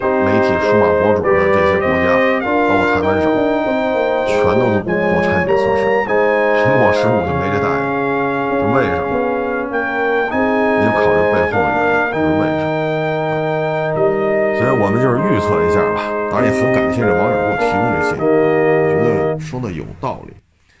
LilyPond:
<<
  \new Staff \with { instrumentName = "trumpet" } { \time 4/4 \tempo 4 = 99 c''2 d''4 dis''4 | f''4 g''2. | gis''4 ais''4 gis''4. f''8~ | f''1 |
g''4 gis''2 f''4 | g''2. dis''4~ | dis''4 c''2 dis''4 | f''2 dis''2 | }
  \new Staff \with { instrumentName = "horn" } { \time 4/4 g'4 c''4 b'4 c''4 | ais'2 c''2 | cis''2 c''2 | gis'1 |
ais'4 gis'4 c''4 ais'4~ | ais'1~ | ais'4 gis'2 g'4 | c''4 ais'8 gis'8 g'2 | }
  \new Staff \with { instrumentName = "trombone" } { \time 4/4 dis'2 g'2 | f'4 dis'2. | gis4 ais4 dis'2 | cis'1~ |
cis'4 dis'2 d'4 | dis'1~ | dis'1~ | dis'4 d'4 ais2 | }
  \new Staff \with { instrumentName = "tuba" } { \time 4/4 c'4 gis4 g4 c'4 | d'4 dis'8 d'8 c'8 ais8 gis8 g8 | f4 g4 gis2 | cis2 cis'4 b4 |
ais4 c'4 gis4 ais4 | dis2. g4~ | g4 gis2 c'4 | gis4 ais4 dis2 | }
>>